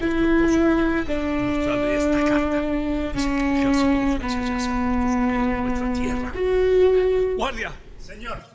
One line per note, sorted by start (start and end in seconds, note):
0.00 1.05 E4
1.07 3.14 D4
3.14 4.19 C#4
4.21 6.32 B3
6.34 7.39 F#4